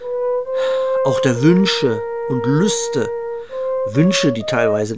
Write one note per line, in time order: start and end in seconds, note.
0.00 0.45 B4
0.45 1.33 C5
1.33 3.48 A#4
3.49 3.92 C5
3.92 4.37 C#5
4.39 4.82 D#5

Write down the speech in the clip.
Auch der Wünsche und Lüste, Wünsche, die teilweise